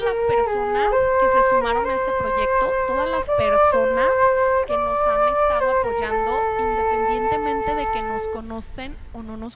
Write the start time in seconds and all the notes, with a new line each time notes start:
0.00 A#4
0.46 G#4
0.92 C5
1.61 A#4
1.84 C5
3.27 D5
3.71 C5
4.68 D5
5.60 C5
5.83 A#4
6.08 A4